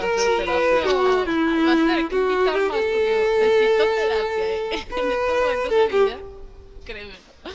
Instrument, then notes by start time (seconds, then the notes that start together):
violin
0.00 A#4
0.46 B4
0.84 F#4
1.26 E4
2.11 F#4
2.53 G4
2.72 A4
4.91 B4
5.68 A4
5.91 G4